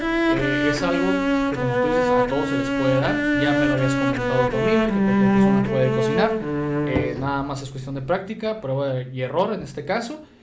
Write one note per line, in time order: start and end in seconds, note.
0.00 0.38 E4
0.40 0.77 D4
0.79 1.54 C#4
1.55 2.28 B3
2.28 3.03 C#4
3.05 3.78 D4
3.78 4.15 C#4
4.17 4.51 B3
4.51 4.89 A3
4.89 5.64 G3
5.66 6.40 A3
6.40 7.15 D3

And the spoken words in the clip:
eh, es algo que como tú dices, a todos se les puede dar. Ya me lo habías comentado tú a mí, güey, que cualquier persona puede cocinar. Eh, nada más es cuestión de práctica, prueba y error en este caso.